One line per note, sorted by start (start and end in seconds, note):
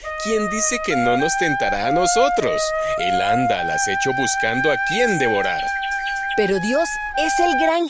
0.02 0.89 D#5
0.89 1.18 F5
1.18 1.77 G5
1.81 2.39 F5
2.39 2.98 D#5
2.98 3.56 F5
3.56 6.52 G5
6.52 7.12 G#5
7.13 7.70 G5